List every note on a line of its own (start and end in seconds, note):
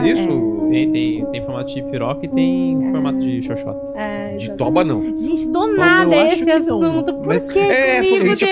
0.00 0.57 E4
0.57 1.14 D#4
1.18 2.30 C#4
2.30 3.45 C4
3.45 4.60 C#4
4.62 5.77 D#4
5.80 6.93 E4
6.93 8.06 C#4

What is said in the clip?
disso. Tem, tem, tem formato de piroca e tem formato de xoxota. É, De toba, não. Gente, do eu nada esse que não. assunto. Por Mas- que É, comigo, isso Deus?